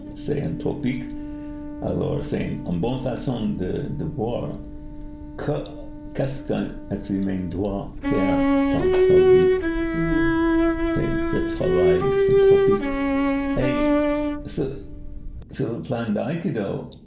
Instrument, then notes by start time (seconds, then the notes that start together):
viola
0.00 D4
8.03 C#4
8.80 F#4
9.61 E4
11.61 F#4
12.00 G4
12.80 C#4
13.61 D4